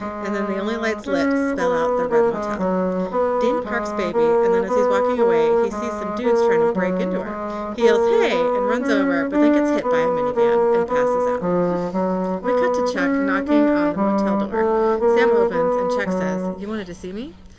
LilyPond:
\new Staff \with { instrumentName = "bassoon" } { \time 4/4 \tempo 4 = 116 gis2 cis'4 b4 | ais8 gis8 fis4 b4 gis4 | ais4 b4 ais4 gis4 | ais4 fis4 gis4 ais4 |
b4 cis'4 d'4 b4 | ais4 b4 f4 fis4 | b4 cis'4 d'4 g4 | a4 ais4 b4 fis4 | }